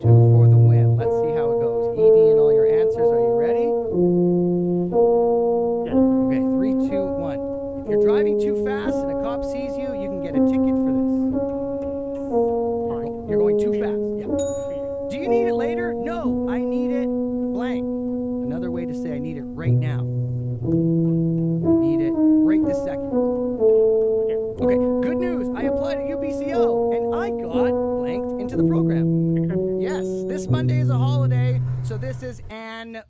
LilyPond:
\new Staff \with { instrumentName = "tuba" } { \time 4/4 \tempo 4 = 61 ais,4 ais4 a4 ais4 | f4 ais4 c'4 cis'4 | gis4 cis'4. c'4 cis'8~ | cis'8 ais4 gis4 cis'4 ais8~ |
ais8 b2.~ b8 | b,4 e4 e'8 dis'8 cis'8 b8 | a4 b4 cis'4 ais4 | b4 e4 fis4 b,4 | }